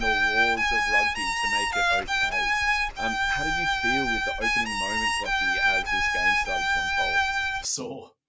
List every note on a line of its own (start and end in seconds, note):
0.00 0.56 G5
0.56 1.15 G#5
1.15 1.72 A#5
1.72 2.01 F5
2.07 2.30 G5
2.30 2.89 G#5
2.96 4.41 G5
4.41 4.65 G#5
4.65 5.24 A#5
5.25 5.83 G5
5.86 6.44 G#5
6.44 7.62 G5